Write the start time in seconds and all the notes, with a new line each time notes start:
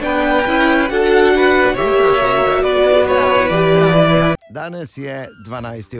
0.00 B3 D4 B4 G5
0.46 C#4 E4
0.88 D4 F#4 A4 F#5
1.35 B4
1.73 A#3 G4 C#5 E5
2.18 F#4
2.63 B3 B4 D5
3.07 C#5
3.48 E3 G4 D5
3.93 E4